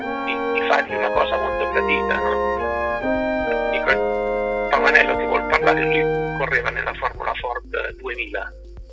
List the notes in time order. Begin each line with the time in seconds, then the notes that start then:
0.00 A#3 C#4 A#4 G5
0.88 G#3 D#4 C5 G#5
1.30 F4
1.72 G3 A#4 A#5
2.15 G#3 C5
2.57 A#3 D5 G#5
3.01 C4 D#4 D#5 G5
3.44 A#3 D5
3.85 G#3 C5 F5
4.73 A#3 D4 A#4
5.57 D#3 A#3 G5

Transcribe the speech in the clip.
di- di fargli una cosa molto gradita, no? Dico, Pavanello ti vuol parlare, lui correva nella Formula Ford 2000.